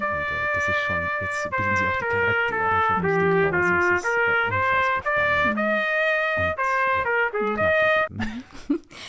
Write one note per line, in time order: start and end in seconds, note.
0.00 1.51 D5
1.51 2.01 C5
2.01 2.51 A#4
2.51 3.02 A4
3.03 3.52 G4
3.52 4.02 F4
4.03 4.50 A#4
4.50 5.01 C5
5.04 5.55 D5
5.56 6.57 D#5
6.57 7.05 C5
7.05 7.30 A#4
7.33 7.56 G#4
7.56 8.07 D#5